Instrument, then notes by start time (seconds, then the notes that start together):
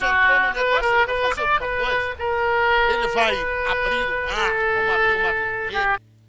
oboe
0.00 F#4
0.56 B4
0.81 A#4
1.07 B4
1.36 D5
1.60 B4
2.18 A#4
3.27 B4
4.36 A4
5.73 G4